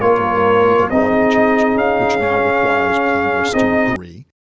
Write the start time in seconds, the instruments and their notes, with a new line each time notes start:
0.00 tuba A#3, trombone F4, horn A#4, trumpet C#5
0.90 tuba C4, trombone D#4, horn G#4, trumpet D#5
1.75 tuba C#4, trumpet F5
2.19 trombone C#4
3.52 tuba C4, trombone D#4, trumpet D#5